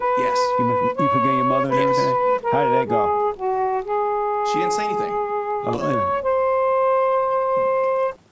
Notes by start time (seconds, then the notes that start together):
0.00 B4
0.95 C#5
1.68 B4
2.42 A#4
2.85 G#4
3.35 F#4
3.84 G#4
5.77 C#5
6.22 C5